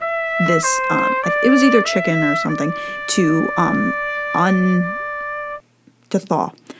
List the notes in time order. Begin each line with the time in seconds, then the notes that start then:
0.00 E5
0.63 C5
1.22 D5
1.84 E5
2.48 D5